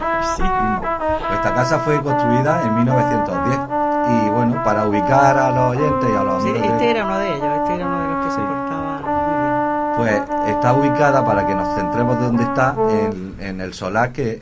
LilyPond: \new Staff \with { instrumentName = "trombone" } { \time 4/4 \tempo 4 = 146 e'4 fis'4 e'8 dis'8 e'4~ | e'4 d'4 e'4 d'4 | cis'4 d'2 e'4 | d'2 c'2 |
d'4 e'4 d'4 cis'4~ | cis'2 d'2~ | d'8 cis'8 d'2.~ | d'2 cis'4 a4 | }